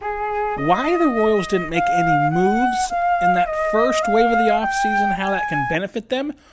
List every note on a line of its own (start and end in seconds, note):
0.01 0.57 G#4
0.57 1.72 D#5
1.73 2.29 F5
2.29 2.87 F#5
2.88 3.46 F5
3.46 4.02 D#5
4.02 4.60 F5
4.60 5.18 G5
5.18 5.75 G#5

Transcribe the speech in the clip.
why the Royals didn't make any moves in that first wave of the offseason, how that can benefit them